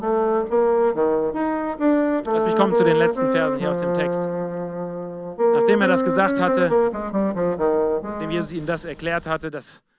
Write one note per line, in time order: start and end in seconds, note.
0.00 0.44 A3
0.50 0.94 A#3
0.94 1.33 D#3
1.33 1.77 D#4
1.78 2.23 D4
2.25 2.69 A3
2.69 3.14 A#3
3.15 3.59 C4
3.59 5.37 F3
5.37 5.79 A#3
5.79 6.22 C4
6.22 6.44 C#4
6.46 6.68 C4
6.68 6.91 A#3
6.92 7.12 G#3
7.12 7.34 G3
7.35 7.57 F3
7.57 8.02 D#3
8.02 8.46 G#3